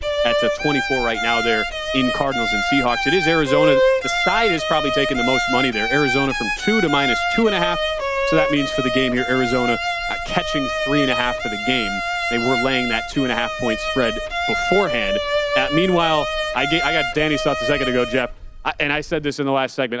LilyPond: \new Staff \with { instrumentName = "violin" } { \time 4/4 \tempo 4 = 105 d''4 g''4 f''4 dis''4 | f''4 g''4 c''4 f''4 | dis''4 f''4 g''4 gis''8 fis''8 | f''4 dis''4 cis''4 dis''4 |
f''2 dis''2 | f''2. dis''4~ | dis''4 f''4 d''2 | dis''4 f''4 dis''2 | }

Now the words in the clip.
at uh, 24 right now there in Cardinals and Seahawks. It is Arizona. The side is probably taking the most money there. Arizona from two to minus two and a half. So that means for the game here, Arizona uh, catching three and a half for the game. They were laying that two and a half point spread beforehand. Uh, meanwhile, I, get, I got Danny's thoughts a second ago, Jeff. I, and I said this in the last segment.